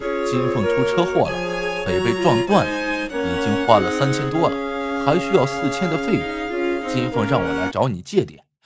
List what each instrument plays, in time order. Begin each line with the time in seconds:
0.00 bassoon C#4, viola F4, clarinet G#4, violin C#5
0.31 bassoon C4
0.61 bassoon A#3, clarinet A#4
0.88 viola F#4
1.23 bassoon F3, viola G#4, clarinet C#5, violin G#5
1.85 bassoon F#3, viola F#4, violin A#5
2.17 viola F4
2.46 bassoon G#3, viola D#4, clarinet C5, violin G#5
3.09 bassoon A#3, viola C#4, clarinet C#5, violin F#5
3.68 bassoon C4, viola D#4, clarinet G#4
4.32 viola C#4, bassoon C#4, violin F5
5.55 bassoon C#3
6.20 viola D#4
6.49 bassoon C#4, viola F4
6.81 bassoon C4, viola D#4
7.11 bassoon A#3, viola C#4, clarinet A#4
7.42 violin F#5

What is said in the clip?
金凤出车祸了，腿被撞断了，已经花了三千多了，还需要四千的费用。金凤让我来找你借点，